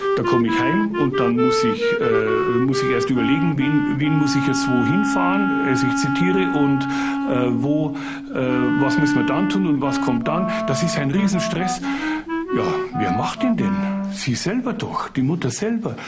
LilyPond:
\new Staff \with { instrumentName = "clarinet" } { \time 4/4 \tempo 4 = 135 g'8 f'8 e'4 f'8 g'8 a'4 | ais'8 a'16 g'16 fis'4 g'4 cis'4 | d'4 cis'2.~ | cis'1~ |
cis'2. d'4~ | d'2 cis'4 a4~ | a4 g8 a8 b8 cis'8 dis'8 e'8 | fis'4 b4 a8 g4. | }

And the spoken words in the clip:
da komme ich heim und dann muss ich, äh, muss ich erst überlegen, wen, wen muss ich jetzt wohin fahren. Also ich zitiere und äh, wo, äh, was müssen wir dann tun und was kommt dann. Das ist ein Riesenstress. Ja, wer macht ihn denn? Sie selber doch, die Mutter selber.